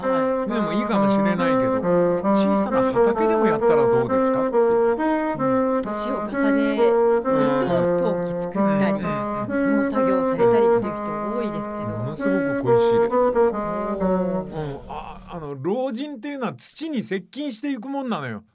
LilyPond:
\new Staff \with { instrumentName = "bassoon" } { \time 4/4 \tempo 4 = 133 c'4 gis4 g4 c'4 | f4 g4 c'8 ais8 a4 | ais4 c'4 ais4 dis'4 | c'4 gis4 cis'4 ais4 |
c'4 f2 g4 | gis4 cis'4 c'4 ais4 | gis2. cis'4 | ais4 b8 ais8 gis4 fis4 | }